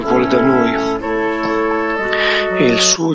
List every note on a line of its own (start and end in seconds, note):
0.00 1.00 A2
0.00 1.00 C#4
0.00 0.98 E4
0.00 1.01 A4
1.00 1.98 A3
1.00 1.98 E4
1.00 2.96 A4
1.00 1.96 C#5
1.96 2.47 G#3
1.96 2.96 F#4
1.96 2.94 D#5
2.49 2.96 F#3